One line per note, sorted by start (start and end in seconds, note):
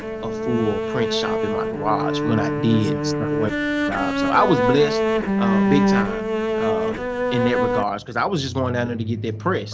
0.00 1.74 A3
1.74 3.48 D3
3.49 3.92 D4
3.95 4.34 C#4
4.34 4.77 B3
4.77 5.21 A3
5.26 6.05 G3
6.05 6.92 A3
6.97 7.83 B3